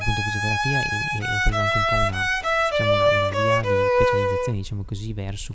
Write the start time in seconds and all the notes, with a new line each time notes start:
0.00 G#5
1.21 F#5
1.52 E5
2.12 F#5
2.43 E5
2.71 D5
3.33 C#5
3.63 B4